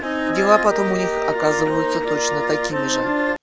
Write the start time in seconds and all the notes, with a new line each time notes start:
0.00 C4 D#4 D#5 G#5
0.34 F4
0.67 A#3 G4 A#5
1.33 F4 D5
1.67 D#4 C5
2.03 F4 D5
2.70 C4 D#4 C5 A5
3.03 D4 F4